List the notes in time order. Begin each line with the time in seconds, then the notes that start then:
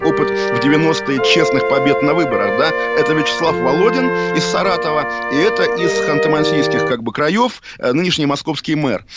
0.00 G3 G4 A#4 D5
1.15 A3 F4 C5 F5
2.30 A#3 D5
2.90 A#4
3.45 F3 A4 C5
4.61 A#3 A#4 D5
5.78 G3 A#3 D#5
6.32 D#3 G4 D5